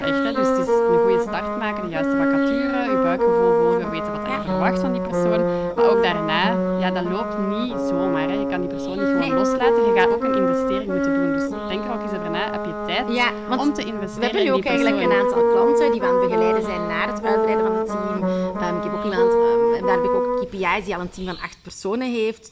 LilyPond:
\new Staff \with { instrumentName = "bassoon" } { \time 4/4 \tempo 4 = 94 cis'8 c'8 ais4 gis4 cis'4~ | cis'8 c'8 ais4 gis4 fis4 | f4 ais8 gis8 fis4 gis4 | cis2 cis'8 c'8 ais4 |
c'4 cis'4 gis2~ | gis2. cis'8 b8 | ais4 b8 a8 gis4 a4 | gis8 fis8 gis4 ais4 b4 | }